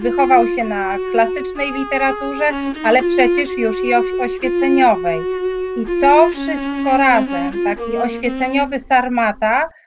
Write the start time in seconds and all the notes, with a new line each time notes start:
0.00 F4
0.61 F#4
1.55 G#4
2.49 C#4
2.75 D#4
2.99 F4
3.44 F#4
4.42 F4
4.90 F#4
5.87 F4
6.34 C#4
7.04 C4
7.26 C#4
7.53 F4
7.77 A#3
8.23 C4